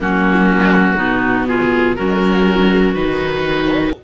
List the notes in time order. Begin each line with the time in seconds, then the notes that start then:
0.00 F#3 A#3 C#4 F#4
0.96 B2 B3 D#4
1.47 F4 G#4
1.95 F#3 C#4 F#4 A#4
2.93 D#3 D#4 B4